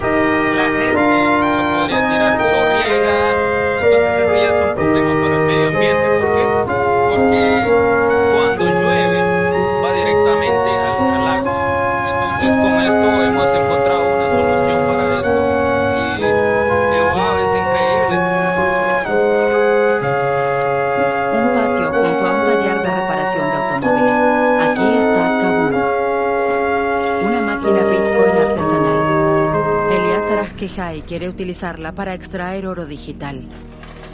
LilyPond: <<
  \new Staff \with { instrumentName = "trumpet" } { \time 4/4 \tempo 4 = 63 dis''4 f''8 g''8 gis''8 g''8 f''4~ | f''4 dis''2 f''4~ | f''8 fis''8 gis''4 ais''2 | gis''4. fis''8 f''2 |
fis''4 gis''4 ais''4 gis''4 | fis''4 f''2 fis''4 | ais''4 gis''4 fis''4 f''4~ | f''4 dis''4 cis''4 c''4 | }
  \new Staff \with { instrumentName = "horn" } { \time 4/4 ais'2 dis''2 | d''4 ais'4 c''8 ais'8 gis'4 | ais'4 cis''2.~ | cis''4 dis''4 cis''2~ |
cis''4 b'4 ais'8 c''8 cis''4 | c''4 cis''2.~ | cis''4 b'4 a'8 gis'4.~ | gis'4 ais'4 gis'8 g'8 gis'4 | }
  \new Staff \with { instrumentName = "trombone" } { \time 4/4 g'4 f'4 dis'4 c''4 | ais'8 gis'8 g'4 gis'8 fis'8 f'8 dis'8 | cis'4 gis'2 fis'4 | f'4 dis'8 gis'2~ gis'8 |
cis'4 dis'8 f'8 fis'4. f'8 | dis'8 gis'2~ gis'8 cis'4 | fis'8 e'8 d'4 dis'4 cis'4~ | cis'4. ais8 dis'2 | }
  \new Staff \with { instrumentName = "tuba" } { \time 4/4 dis'4 d'4 c'8 ais8 gis4 | ais4 dis4 gis4 cis'8 c'8 | ais4 f4 fis8 gis8 ais8 c'8 | cis'4 c'4 cis'4 b4 |
ais4 gis4 fis4 f8 fis8 | gis4 cis4 cis'8 b8 ais8 gis8 | fis4 b4 c'4 cis'4~ | cis'4 g4 dis4 gis4 | }
>>